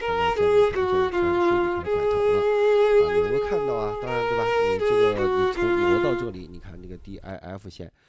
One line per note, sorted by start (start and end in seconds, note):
0.00 0.36 A#4
0.36 0.73 G#4
0.74 1.11 F#4
1.12 1.84 F4
1.84 4.06 G#4
4.06 4.78 A#4
4.78 5.15 G#4
5.18 5.55 F#4
5.56 6.30 F4